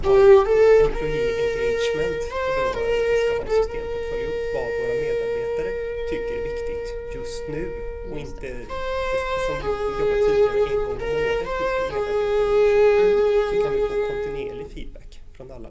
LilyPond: \new Staff \with { instrumentName = "viola" } { \time 4/4 \tempo 4 = 131 g'4 a'4 ais'2~ | ais'4 c''4 ais'4. a'8 | ais'1~ | ais'1~ |
ais'2. c''4~ | c''4 gis'2. | ais'4 c''4 gis'2~ | gis'1 | }